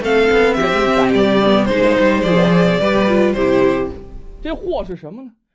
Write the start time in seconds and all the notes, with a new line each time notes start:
0.00 A3 C4 A4 F5
0.31 B3
0.53 G4 E5
0.61 C4
1.14 G3 D5
1.44 B3
1.65 G#3 D#4 C5
2.00 G3
2.21 F3 G#4 D5
2.80 G3 G4 B4
3.07 F4
3.33 C3 E4 G4 C5